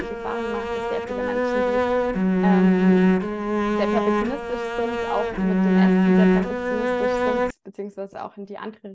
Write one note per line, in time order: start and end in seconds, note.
0.00 1.07 A#3
1.07 2.14 B3
2.14 3.21 F#3
3.21 4.26 G#3
4.26 5.33 A#3
5.36 6.43 F#3
6.43 7.50 B3